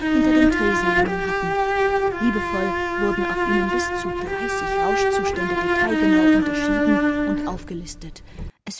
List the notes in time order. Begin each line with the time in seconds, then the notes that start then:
0.00 D#4
0.50 F4
1.06 G4
2.11 F4
4.26 G4
5.35 F4
5.87 D#4
6.41 D4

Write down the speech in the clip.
hinter dem Tresen hängen hatten. Liebevoll wurden auf ihnen bis zu dreißig Rauschzustände detailgenau unterschieden und aufgelistet, Es